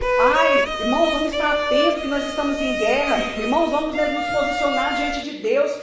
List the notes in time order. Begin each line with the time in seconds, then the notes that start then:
0.01 B4
0.33 C#5
0.65 D#5
1.32 D5
1.96 D#5
3.93 F5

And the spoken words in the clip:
Ai, irmãos, vamos estar atentos que nós estamos em guerra. Irmãos, vamos né, nos posicionar diante de Deus.